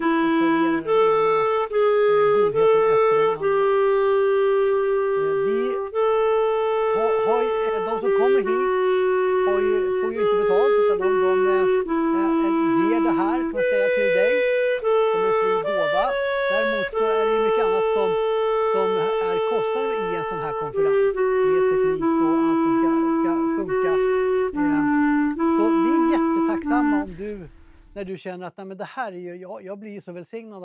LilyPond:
\new Staff \with { instrumentName = "clarinet" } { \time 4/4 \tempo 4 = 71 e'4 a'4 gis'4 a'4 | g'2. a'4~ | a'4. g'8 fis'2 | gis'4 fis'4 e'2 |
b'4. a'4 d''8 cis''4 | a'1~ | a'8 g'8 fis'4 e'2 | fis'4 d'4 e'4. d'8 | }